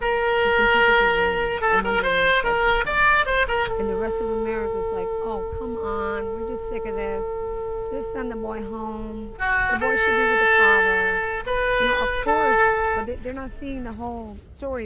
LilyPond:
\new Staff \with { instrumentName = "oboe" } { \time 4/4 \tempo 4 = 147 ais'1 | a'8 ais'8 c''4 ais'4 d''4 | c''8 ais'8 a'2.~ | a'1~ |
a'1~ | a'2. fis'4 | a'1 | b'2 a'2 | }